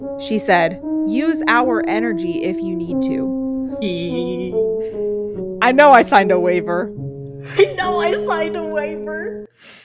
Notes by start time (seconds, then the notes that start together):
0.00 C#4
0.81 D#4
1.64 E4
2.89 C4
3.68 C#4
4.09 B3
4.51 A3
4.92 G#3
5.35 F#3
6.17 G#3
6.96 C#3
7.82 G#3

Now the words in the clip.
She said, use our energy if you need to. He... I know I signed a waiver, I know I signed a waiver.